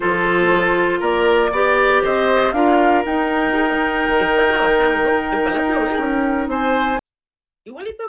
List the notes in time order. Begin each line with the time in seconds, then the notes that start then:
0.00 F3 F4 A4 C5
0.99 A#3 A#4 D5
1.52 B3 G4 D5
2.03 C4 C5 D#5
2.52 D4 F4 A#4 F5
3.04 D#4 G5
4.08 D#3
5.49 D#4
5.98 C#4
6.47 C4 C5 G#5